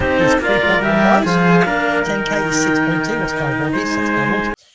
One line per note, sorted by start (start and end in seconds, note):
0.00 0.39 C4
0.00 0.40 D#4
0.00 0.19 G4
0.00 0.41 C5
0.19 0.39 A4
0.39 0.60 A#3
0.39 0.81 F4
0.39 1.23 A#4
0.39 0.83 D5
0.63 0.80 G#3
0.80 1.21 G3
0.80 1.22 G4
0.80 1.24 E5
1.22 1.66 F3
1.22 1.63 G#4
1.22 1.66 C5
1.22 2.05 F5
1.64 2.06 A#3
1.64 2.04 D4
1.64 3.72 A#4
2.04 3.72 D#3
2.04 4.52 D#4
2.04 3.70 G5
3.72 4.54 G#3
3.72 4.54 C5
3.72 4.54 G#5